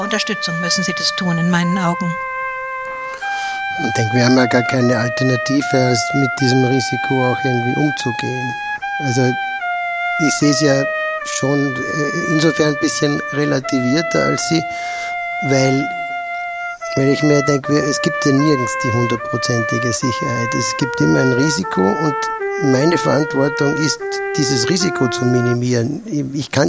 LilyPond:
\new Staff \with { instrumentName = "trumpet" } { \time 4/4 \tempo 4 = 75 d''2 c''2 | g''4. f''8 dis''4 f''4 | g''2 gis''4 g''4 | f''4 dis''4 d''2~ |
d''4 e''4 f''2~ | f''4 e''4 d''4 c''4 | d''4 c''4 ais'4 a'4 | g'8 a'8 ais'4 g'4 f'4 | }